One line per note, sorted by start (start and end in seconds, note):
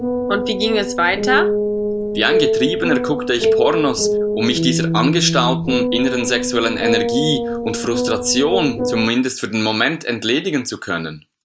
0.00 1.13 B3
1.15 2.26 G#3
2.26 2.81 A3
2.81 3.38 B3
3.40 3.96 A3
3.97 4.52 G#3
4.52 5.66 E3
5.67 6.79 B3
6.79 7.92 A#3
7.92 8.49 B3
8.49 8.77 A#3
8.78 9.06 B3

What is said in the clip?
Und wie ging es weiter? Wie ein Getriebener guckte ich Pornos, um mich dieser angestauten inneren sexuellen Energie und Frustration zumindest für den Moment entledigen zu können.